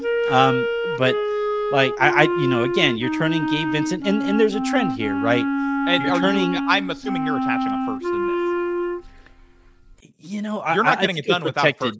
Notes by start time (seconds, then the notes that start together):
0.00 A#4
1.00 G#4
1.99 F4
2.98 D#4
3.98 C#4
4.48 C4
4.96 C#4
7.02 C4
8.00 F4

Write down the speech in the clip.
Um, but like I, I, you know, again, you're turning Gabe Vincent, and and there's a trend here, right? And You're are turning- you, I'm assuming you're attaching a first in this. You know, I- You're I- not I getting think it done without first.